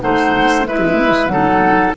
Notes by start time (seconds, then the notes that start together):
0.00 A3 D#4 C5 F#5
0.66 G#3 E4 B4 E5
1.27 F#3 D#4 A4 F#5